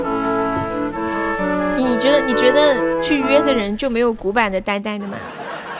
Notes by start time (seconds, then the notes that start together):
0.00 A2 C#4 E4 A4
0.68 D4 B4
0.91 A3 E4 A4 C#5
1.11 G#3
1.37 F#3 D4 D5
1.57 G#4
1.78 E3 E4 A4 C#5
2.28 D3 F#4 B4
2.72 E3 E4
2.96 G#4
3.06 D4
3.15 A2 C#4 E4 A4